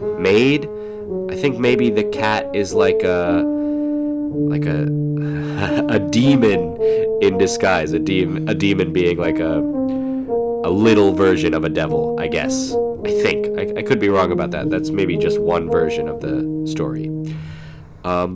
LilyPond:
\new Staff \with { instrumentName = "tuba" } { \time 4/4 \tempo 4 = 111 gis2 fis4 gis4 | cis'4 a4 d'2 | d2~ d8 d'4 c'8 | ais8 a4 ais4 dis4.~ |
dis4 dis'8 d'8 c'4 ais4 | dis'4 dis4 ais4 c'8 ais8 | gis2 g8 f8 dis4 | gis4 ais4 dis2 | }